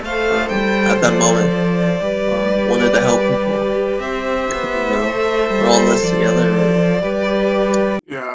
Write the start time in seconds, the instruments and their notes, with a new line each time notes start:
0.00 cello A3, viola A4, violin C5 F5
0.48 cello G3, violin G5
0.99 cello F3, violin D5
2.00 cello G3, viola G4, violin B4
3.98 cello C4, violin C5 E5
4.53 cello B3
5.00 cello A3, viola A4
5.49 cello G3
6.02 cello F3, violin D5
7.02 cello G3, viola G4, violin B4